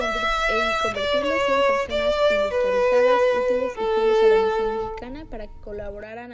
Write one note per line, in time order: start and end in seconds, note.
0.00 0.94 E5
0.94 1.23 D5
1.23 1.86 C#5
1.90 2.50 D5
2.50 3.74 B4
3.74 4.99 A4